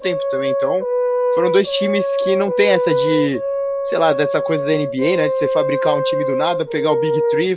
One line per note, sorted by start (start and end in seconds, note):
0.00 0.80 C#5
0.80 1.63 B4
1.64 2.46 C#5
2.46 3.29 B4
3.31 4.97 C#5
4.97 6.64 C5
6.66 7.46 A#4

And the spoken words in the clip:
tempo também. Então, foram dois times que não tem essa de, sei lá, dessa coisa da NBA, né? De você fabricar um time do nada, pegar o Big Three,